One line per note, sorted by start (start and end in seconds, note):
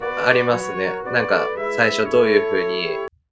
0.00 0.50 B3
0.00 1.53 F#4
0.00 0.77 B4
0.00 0.51 D5
0.51 1.04 F#3
0.51 1.03 C#5
0.77 1.02 A#4
1.02 1.28 B3
1.02 2.06 B4
1.02 1.56 D5
1.28 1.54 A3
1.55 2.07 G#3
1.55 3.08 E4
1.55 2.05 E5
2.05 3.08 A3
2.05 2.84 A4
2.05 3.08 C#5
2.84 3.08 G4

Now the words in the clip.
ありますね。なんか、最初どういうふうに、